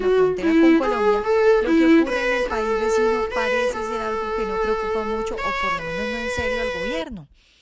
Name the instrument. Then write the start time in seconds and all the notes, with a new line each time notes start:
viola
0.00 F#4
0.42 E4
0.82 G#4
1.23 A4
1.66 E4
2.06 B4
2.48 A4
3.31 B4
3.73 A4
5.38 C#5
5.78 B4